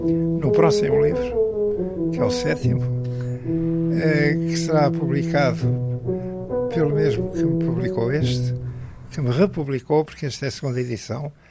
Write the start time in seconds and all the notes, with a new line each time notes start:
0.00 E3
0.44 G#3
0.88 A3
1.10 B3
1.31 A3
1.51 G#3
1.77 F#3
1.96 E3
2.16 B3
2.62 B2
3.44 E3
5.61 B2
6.05 F#3
6.49 B3
6.71 A#3
6.89 G#3
7.16 F#3
7.34 E3
7.76 F#3
8.20 B2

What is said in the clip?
no próximo livro, que é o sétimo, é, que será publicado pelo mesmo que me publicou este, que me republicou, porque esta é a segunda edição,